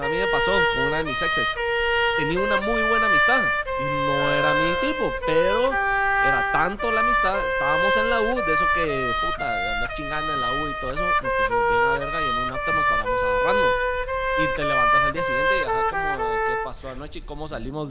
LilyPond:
\new Staff \with { instrumentName = "oboe" } { \time 4/4 \tempo 4 = 115 ais'2 dis''4 ais'4~ | ais'8 c''8 d''2 c''4~ | c''2 b'4 g'4~ | g'4 d''4 c''2 |
d''4 dis''4 f''4 dis''4~ | dis''4 d''8 c''8 ais'4 dis''4 | d''4 b'2 c''4 | d''4 c''4 a'8 g'8 a'4 | }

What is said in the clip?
A mí me pasó con una de mis exes. Tenía una muy buena amistad y no era Ah. mi tipo, pero era tanto la amistad. Estábamos en la U, de eso que, puta, andas chingando en la U y todo eso. Nos pusimos bien a verga y en un after nos paramos agarrando. Y te levantas al día siguiente y ajá, como, ¿qué pasó anoche y cómo salimos